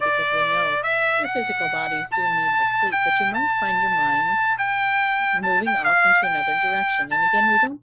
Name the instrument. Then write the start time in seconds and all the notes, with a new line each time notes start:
trumpet
0.00 D5
0.83 E5
1.24 F#5
2.11 A5
2.91 G5
3.34 A5
4.58 G5
5.42 A5
5.65 G5
5.84 F5
6.23 G5
7.10 A5